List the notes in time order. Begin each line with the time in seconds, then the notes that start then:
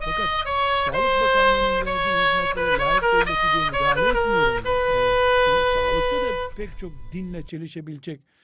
0.00 D#5
0.45 C#5
0.92 C5
1.85 C#5
2.56 B4
2.78 C#5
3.01 A#4
3.25 D#5
3.72 C#5
3.95 B4
4.13 A#4
4.64 B4